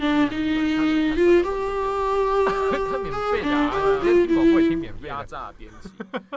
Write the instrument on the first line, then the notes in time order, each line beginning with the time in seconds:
viola
0.00 D4
0.30 D#4
1.16 F4
1.43 G4
3.11 G#4
3.42 D4
3.71 G4
4.02 F4
4.28 E4